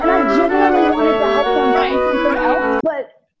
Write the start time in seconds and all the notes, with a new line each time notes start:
0.00 C#4 E4 A4 E5
0.26 G4
0.48 D4 F#4 A4 F#5
0.71 G#4 B4
0.91 A3 A4 C#5
0.97 E5
1.19 G4
1.42 A#3 F#4 F#5
1.87 B3 B4 D#5
2.12 E4 C#5
2.35 D#4 F#4 B4
2.58 A3 C#4